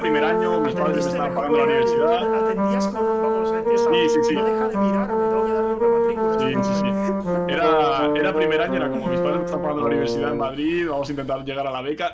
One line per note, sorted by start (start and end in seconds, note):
0.00 0.72 A3
0.72 1.44 F3
1.47 2.18 A#3
2.18 2.54 A3
2.55 2.91 G3
2.92 3.63 A3
3.63 4.33 A#3
4.33 4.69 A3
4.73 5.07 G3
5.07 5.78 A3
5.78 6.14 A#3
6.14 6.50 A3
6.52 7.24 G3
7.24 7.59 F3
7.59 7.95 D#3
7.95 8.31 D3
8.31 8.65 D#3
8.65 9.01 C3
9.03 9.76 F3
9.77 10.49 A#2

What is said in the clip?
primer año, mis padres me estaban pagando la universidad. Atendías con vamos, el tío estaba, no deja de mirarme, tengo que darle una matrícula. Sí, sí, sí. Era, era primer año, era como mis padres me están pagando la universidad en Madrid, vamos a intentar llegar a la beca.